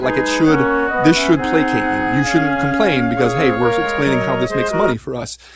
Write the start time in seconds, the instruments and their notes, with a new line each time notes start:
0.00 bassoon G#3, clarinet D#4, oboe G#4, flute B4
0.44 bassoon A#3, clarinet C#4, oboe F#4, flute C#5
0.88 bassoon B3, clarinet B3, flute D#5
1.14 clarinet C#4, flute E5
1.34 bassoon C4, clarinet D#4, oboe G#4, flute F#5
2.22 bassoon C#4, clarinet C#4, flute F5
3.14 clarinet G#4, oboe C#5
3.35 bassoon C4
3.59 bassoon A#3, clarinet A#4
3.81 bassoon G#3
4.03 bassoon F#3, flute D#5
4.48 bassoon G#3, clarinet G#4, oboe C5
4.70 clarinet F#4, oboe A#4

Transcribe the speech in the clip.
Like it should, this should placate you. You shouldn't complain because, hey, we're explaining how this makes money for us.